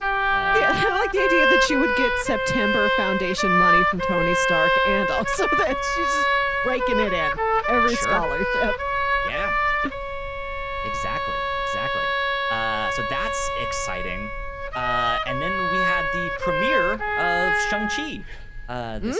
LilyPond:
\new Staff \with { instrumentName = "oboe" } { \time 4/4 \tempo 4 = 106 g'2 c''4 b'4 | c''2 d''4 c''4~ | c''4~ c''16 cis''16 d''8 cis''2 | b'8 cis''8 a'8 d''8 cis''8 b'4 cis''8~ |
cis''8 d''4 cis''2~ cis''8~ | cis''1~ | cis''2 dis''4 cis''4~ | cis''4 c''4 gis'2 | }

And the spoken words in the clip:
Uh, Yeah, I like the idea that she would get September Foundation money from Tony Stark and also that she's just breaking it in every Sure. scholarship. Yeah. exactly. Exactly. Uh, so that's exciting. Uh, and then we had the premiere of Shang-Chi uh, this